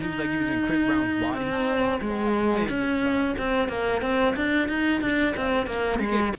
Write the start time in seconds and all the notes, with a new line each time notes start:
0.00 D#4
1.33 C4
2.01 G#3
2.68 C#4
3.38 C4
3.68 A#3
4.01 C4
4.36 D4
4.68 D#4
5.01 D4
5.36 C4
5.66 A#3
5.99 G#3